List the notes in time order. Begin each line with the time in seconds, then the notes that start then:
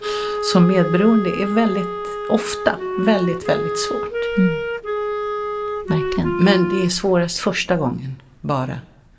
0.00 G#4
2.76 F#4
3.41 G#4
4.10 A#4
4.83 G#4
5.85 F#4
6.21 F4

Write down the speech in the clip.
som medberoende är väldigt ofta väldigt, väldigt svårt. Mm. Verkligen. Men det är svårast första gången bara.